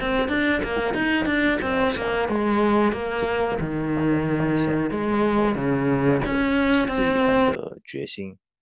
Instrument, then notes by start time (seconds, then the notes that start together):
cello
0.00 C4
0.28 D4
0.63 A#3
0.94 D#4
1.25 D4
1.61 C4
1.95 A#3
2.28 G#3
2.92 A#3
3.60 D#3
4.90 G#3
5.55 C#3
6.25 C#4
6.88 C4